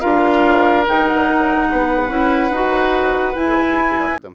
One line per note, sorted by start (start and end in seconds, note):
0.00 0.87 D4
0.00 0.84 F4
0.00 1.67 A#4
0.00 0.83 F5
0.86 2.08 D#4
0.86 1.72 D#4
0.86 1.07 G5
1.07 3.35 F#5
1.71 2.08 B3
1.71 4.18 B4
2.08 2.50 C#4
2.08 2.49 E4
2.50 3.33 D#4
2.50 3.34 F#4
3.34 4.17 E4
3.34 4.18 E4
3.34 4.18 G#5